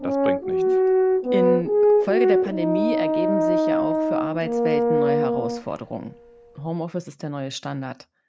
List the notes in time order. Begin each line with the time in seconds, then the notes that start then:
0.00 C#4
0.41 F#4
1.23 B3
1.65 G#4
2.07 F#4
2.49 D#4
4.41 A#3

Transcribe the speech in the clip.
Das bringt nichts. In Folge der Pandemie ergeben sich ja auch für Arbeitswelten neue Herausforderungen. Homeoffice ist der neue Standard.